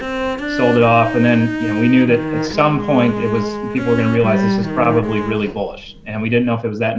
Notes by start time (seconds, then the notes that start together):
0.00 C4
0.38 D4
0.84 D#4
2.08 D#3
2.52 G#3
3.77 C#4
4.22 G3
4.63 D#3
5.02 G#3